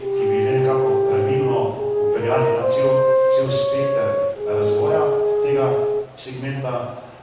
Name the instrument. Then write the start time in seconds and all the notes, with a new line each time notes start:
horn
0.00 G4
1.75 G#4
2.19 A#4
2.60 C5
3.46 C#5
4.36 G#4